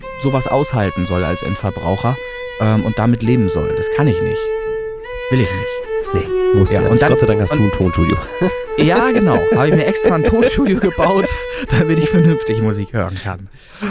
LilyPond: \new Staff \with { instrumentName = "viola" } { \time 4/4 \tempo 4 = 149 c''2 cis''2 | b'1 | a'1~ | a'8 b'2 a'8 g'8 fis'8~ |
fis'8 a'2 b'4 cis''8~ | cis''8 b'4 a'2~ a'8~ | a'2. b'4~ | b'4 a'2. | }